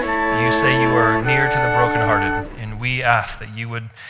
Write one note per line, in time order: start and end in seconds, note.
0.00 1.24 A3
0.00 1.21 E4
0.00 1.22 C#5
0.06 1.23 A5
1.22 2.44 D4
1.22 2.46 D4
1.22 2.46 A4
1.22 2.45 F#5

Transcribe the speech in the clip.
you say you are near to the brokenhearted, and we ask that you would